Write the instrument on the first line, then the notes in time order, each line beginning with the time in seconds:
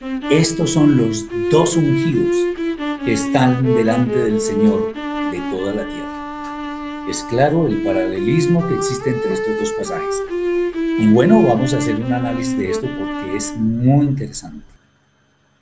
viola
0.01 C4
0.22 D4
0.42 E4
1.30 F4
1.71 E4
2.12 F4
2.57 E4
2.78 D4
2.98 C#4
3.42 B3
3.64 A3
3.85 B3
4.06 G#3
4.30 A3
4.94 D4
5.35 C#4
5.58 D4
7.70 E4
8.16 F4
8.59 G4
9.00 A4
9.84 G4
10.29 F4
10.74 E4
11.15 F4
11.56 D4
12.00 C4
12.65 A3
12.83 D4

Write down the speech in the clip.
estos son los dos ungidos que están delante del Señor de toda la tierra. Es claro el paralelismo que existe entre estos dos pasajes. Y bueno, vamos a hacer un análisis de esto porque es muy interesante.